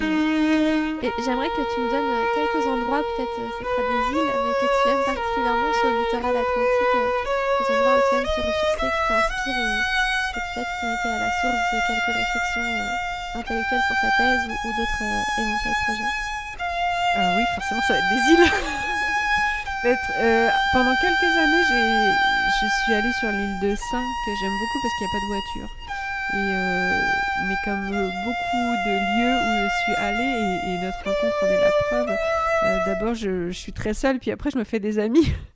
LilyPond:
\new Staff \with { instrumentName = "violin" } { \time 4/4 \tempo 4 = 58 dis'4 ais'2~ ais'8 b'8 | cis''4 ais'4 b'4 cis''4 | dis''8 e''8 fis''4 f''2~ | f''4 g''4 gis''2 |
f''4 g''4 gis''4 g''4~ | g''2. ais''4~ | ais''4 g''2 f''4~ | f''2 d''4 e''4 | }